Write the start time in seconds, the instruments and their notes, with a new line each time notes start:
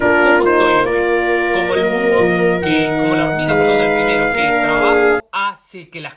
0.00 tuba A#3, horn D4, viola F4, trumpet A#4
0.44 horn D#4, trumpet C5
0.84 horn F4, viola A#4, trumpet D5
1.72 tuba F#3, horn A#3, trumpet D#5
2.18 tuba F3
2.61 tuba D#3, horn D#4, trumpet F#5
3.46 tuba G#3, viola B4, trumpet F5
4.32 tuba A#3, horn D4, viola A#4
4.77 viola G#4